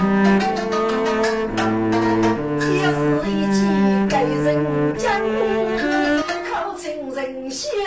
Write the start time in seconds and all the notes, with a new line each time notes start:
0.00 G3
0.42 A3
1.50 A2
2.37 D3
3.22 G3
4.09 D3
4.95 A3
5.80 D4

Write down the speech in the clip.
今是一计给人讲，考清人先